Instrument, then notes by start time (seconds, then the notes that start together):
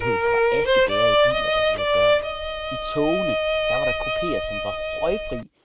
violin
0.00 A#4
0.65 C5
0.88 D5
1.31 D#5
1.77 D5
2.22 D#5